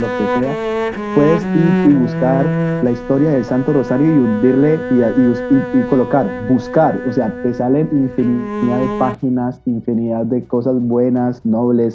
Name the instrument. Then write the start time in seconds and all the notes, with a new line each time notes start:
cello
0.00 B3
0.43 A3
0.95 G#3
1.41 F#3
1.92 E3
2.85 B3
8.20 G#3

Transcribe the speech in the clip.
lo que sea. Puedes ir y buscar la historia del Santo Rosario y hundirle y, y, y, colocar, buscar, o sea, te salen infinidad de páginas, infinidad de cosas buenas, nobles,